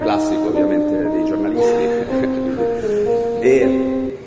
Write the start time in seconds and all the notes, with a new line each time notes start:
0.00 D#4
0.54 D4
1.04 D#4
1.55 A#3
2.09 C4
2.57 A#3
2.81 G#3
3.05 A#3
3.60 C4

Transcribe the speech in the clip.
classico ovviamente dei giornalisti, e